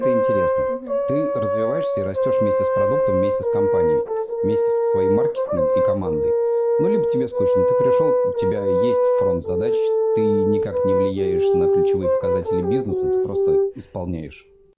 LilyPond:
\new Staff \with { instrumentName = "horn" } { \time 4/4 \tempo 4 = 140 c''2 cis''2~ | cis''4 c''2. | ais'4. a'8 ais'2~ | ais'8 c''16 d''16 c''4 ais'2~ |
ais'4 b'2~ b'8 ais'8 | b'2 a'2~ | a'4 b'4 g'2 | c''8 b'8 a'8 g'8 fis'4 g'4 | }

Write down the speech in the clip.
это интересно. Угу. Ты развиваешься и растешь вместе с продуктом, вместе с компанией, вместе со своим маркетингом и командой. Ну, либо тебе скучно. Ты пришел, у тебя есть фронт задач, ты никак не влияешь на ключевые показатели бизнеса, ты просто исполняешь.